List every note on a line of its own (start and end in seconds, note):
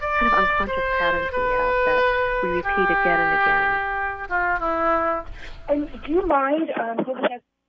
0.00 0.66 D5
0.67 1.32 C5
1.32 2.63 B4
2.63 4.28 G4
4.29 4.59 F4
4.59 5.25 E4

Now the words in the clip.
kind of unconscious patterns we have that we repeat again and again. And do you mind um, giving us,